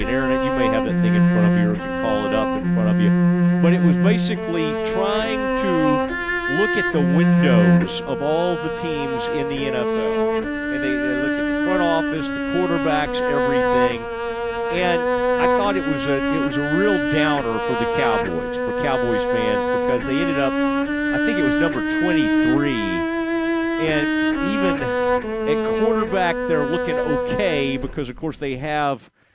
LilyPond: \new Staff \with { instrumentName = "cello" } { \time 4/4 \tempo 4 = 69 c'4 f4 c'4 f4~ | f4 a4 c'4 f'4 | f4 ais2 a4 | d'2 cis'4 b4 |
ais4 b4 cis'4 d'4 | ais4 b2 cis'4 | d'4 dis'4 e'4. dis'8 | cis'8 b8 a4 b2 | }